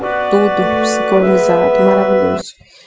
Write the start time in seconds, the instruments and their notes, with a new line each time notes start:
0.00 double bass B3, trombone F#4, clarinet B4 D5
0.59 double bass A3
1.21 double bass G#3, trombone B3, clarinet E5
1.80 double bass F#3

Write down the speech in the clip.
tudo sincronizado, maravilhoso.